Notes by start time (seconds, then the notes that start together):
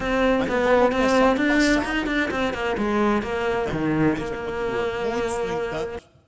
0.00 C4
0.48 B3
0.92 C4
1.36 D4
1.84 D#4
2.06 D4
2.30 C4
2.53 A#3
2.77 G#3
3.22 A#3
3.72 D#3
4.17 A#3